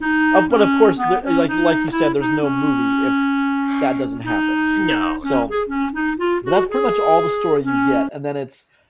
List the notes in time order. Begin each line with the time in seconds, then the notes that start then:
0.00 D#4
0.49 C#4
0.97 B3
1.23 C#4
1.47 D#4
1.90 E4
2.18 D#4
2.41 C#4
4.23 D#4
5.21 C#4
5.48 G#4
5.66 C#4
5.92 D#4
6.17 F4
6.43 F#4
6.68 G#4
7.61 C#4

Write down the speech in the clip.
uh, but of course, there, like like you said, there's no movie if that doesn't happen. no, So, but that's pretty much all the story you get, and then it's.